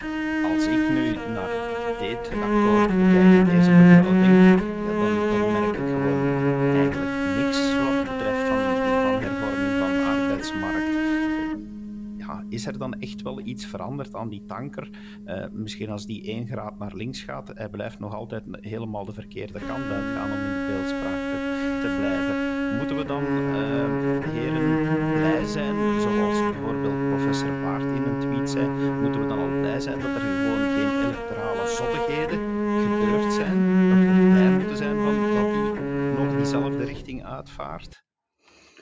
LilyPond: \new Staff \with { instrumentName = "cello" } { \time 4/4 \tempo 4 = 52 dis'4 ais4 gis8 fis8 f8 fis8 | gis4 cis4 cis'4 c'4 | cis'4 dis'4 gis2~ | gis1~ |
gis4 cis'2. | cis4 dis4 gis4 cis4~ | cis2 cis'4 ais4 | gis4 fis4 gis4 cis4 | }